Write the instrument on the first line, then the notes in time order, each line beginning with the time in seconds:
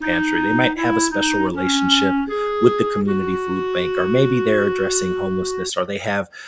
clarinet
0.00 D#4
0.76 E4
1.10 D#4
1.54 C#4
2.27 G#4
3.05 F#4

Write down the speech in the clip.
pantry. They might have a special relationship with the community food bank, or maybe they're addressing homelessness, or they have